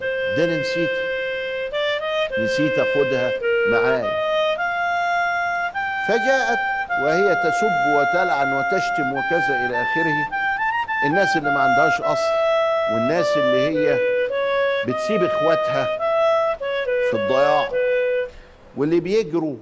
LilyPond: \new Staff \with { instrumentName = "clarinet" } { \time 4/4 \tempo 4 = 105 c''2. d''8 dis''8 | c''2 ais'4 dis''4 | f''2 g''2 | f''1 |
g''4 a''4 g''8 a''16 ais''16 a''8 g''8 | f''4 e''2 d''4 | b'4 cis''4 dis''2 | e''4 cis''8 b'8 cis''4 b'4 | }